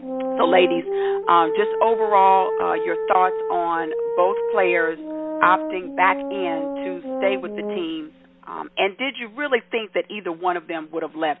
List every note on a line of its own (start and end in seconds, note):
0.00 0.83 C4
0.83 1.22 G4
1.22 3.71 A4
3.75 4.96 A#4
4.96 5.78 D#4
5.81 7.01 C#4
7.01 7.42 C4
7.42 7.84 G#3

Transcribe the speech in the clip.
So, ladies, um, just overall, uh, your thoughts on both players opting back in to stay with the teams Um, and did you really think that either one of them would have left?